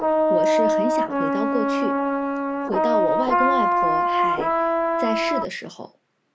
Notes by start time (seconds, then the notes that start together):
0.00 D#4
1.09 C#4
2.73 D#4
3.29 F4
4.39 E4